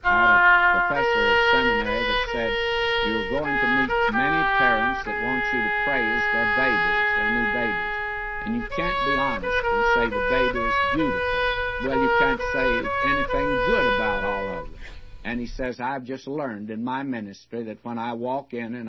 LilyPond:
\new Staff \with { instrumentName = "oboe" } { \time 4/4 \tempo 4 = 131 f'2 ais'2 | b'4 ais'2~ ais'8 gis'8~ | gis'8 ais'8 g'2 gis'4~ | gis'1~ |
gis'2. cis''4~ | cis''8 b'8 ais'4 b'4 cis''4 | b'2 ais'4 b'4 | cis''4 b'2. | }